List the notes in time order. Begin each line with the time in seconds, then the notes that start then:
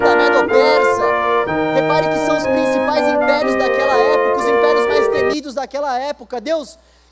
0.00 A#3 D4 F4 A#4
0.48 A3 C4 C5 F5
0.73 F4
0.97 A#3 A#4 D5
1.46 D#3 D#4 G5
2.00 D#4
2.20 D4
2.41 C4 C5 G#5
2.92 B3 D4 D5 G5
3.20 F5
3.40 C4 G4 C5 D#5
3.65 A#3
3.90 A3 F4
4.38 A#3 A#4 D5
4.86 A3 G4
5.11 G3 D#5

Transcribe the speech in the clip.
da Medo-Persa, repare que são os principais impérios daquela época, os impérios mais temidos daquela época, Deus,